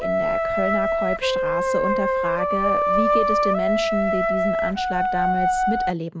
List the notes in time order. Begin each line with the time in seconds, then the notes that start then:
0.00 E5
1.21 C5
2.37 D5
3.54 E5
4.74 F#5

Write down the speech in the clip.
in der Kölner Kolbstraße und der Frage, wie geht es den Menschen, die diesen Anschlag damals miterleben